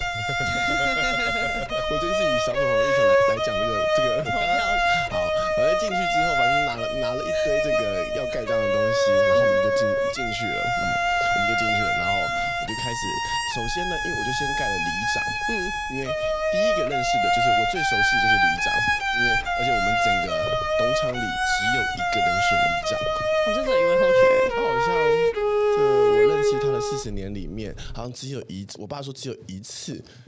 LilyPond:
\new Staff \with { instrumentName = "violin" } { \time 4/4 \tempo 4 = 71 f''2 dis''4 cis''4 | dis''4 f''4 dis''4 f''4 | dis''2 cis''2 | f''2. ais''4 |
gis''2. dis''4 | f''4 g''4 gis''8 g''8 f''4 | dis''4 fis''4 f''4 dis''4 | c''4 ais'4 gis'2 | }